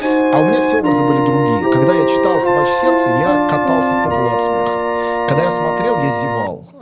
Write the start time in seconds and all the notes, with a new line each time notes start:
0.00 D#4 F#4 C5 G#5
0.81 D4 F4 A#4 A#5
1.61 E4 G4 C5
2.41 F4 A5
2.82 E4
3.24 D4 D5
3.63 C4
4.07 A#3 A#5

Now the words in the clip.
А у меня все образы были другие. Когда я читал «Собачье сердце», я катался по полу от смеха. Когда я смотрел, я зевал.